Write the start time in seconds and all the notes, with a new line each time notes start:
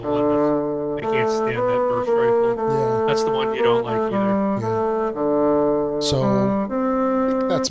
0.02 D3
1.01 A3
1.54 B3
2.05 A#3
2.55 A3
3.57 A#3
3.86 A3
4.10 G3
4.61 A3
5.14 D3
6.20 G3
6.68 C4